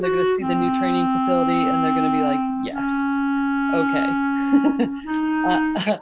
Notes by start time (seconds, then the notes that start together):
0.00 F#4
0.39 C4
2.71 C#4
5.03 D#4